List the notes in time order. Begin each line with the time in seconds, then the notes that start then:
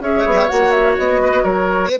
0.00 C#4 G#4 C#5 E5
0.25 B3
0.47 A#3 F#4 F#5
0.70 E5
0.98 B3 D#5
1.21 B4
1.42 F#3 A#4 C#5